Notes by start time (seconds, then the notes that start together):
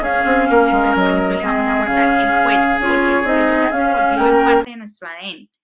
0.00 C#4 G#4 F5
0.25 C4
0.49 A#3 A#4
0.71 G#3
0.95 F#3 D#5
1.41 G#3 C4 G#4
1.85 C#3 C#4 F5
2.78 C#4 F4 C#5
3.23 C4 D#4 D#5
3.71 C#4 F5
4.16 A#3 A#4 G5